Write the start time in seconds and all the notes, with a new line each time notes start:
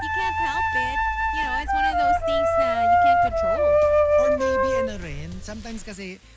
0.00 A5
1.67 G5
1.91 F5
2.20 E5
2.74 F5
3.30 E5
3.56 D5
4.38 C5